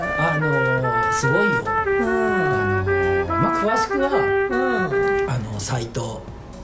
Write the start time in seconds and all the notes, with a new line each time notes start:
0.00 D5
0.40 A#4
0.82 A4
1.22 A#4
1.65 A4
1.85 G4
2.05 F#4
2.86 G4
3.28 E4
3.67 A4
3.89 G4
3.98 F#4
4.11 G4
4.50 F#4
4.91 G4